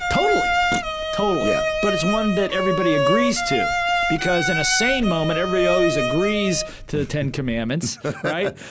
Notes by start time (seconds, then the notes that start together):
0.00 F5
0.82 D#5
2.50 C#5
3.35 F5
4.18 F#5
5.03 D#5